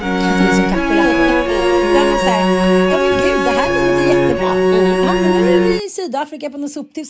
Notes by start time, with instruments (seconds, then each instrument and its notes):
0.00 cello F#3, viola C#4, violin A#4 F#5
0.72 cello C#4, viola E4, violin C#5 G#5
1.11 cello B3
1.44 cello A#3, viola F4, violin A#5
1.81 cello G#3
2.19 cello F#3, viola F#4
2.86 cello C#4, violin G#5
3.64 cello C#3, viola F4
4.36 cello F#3, viola F#4, violin A#5
5.06 viola F4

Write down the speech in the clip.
Att vi är som kackerlackor. ja men så här, ja men gud, det här livet är jättebra. Mm. Jaha, men nu är vi i Sydafrika på något soptips.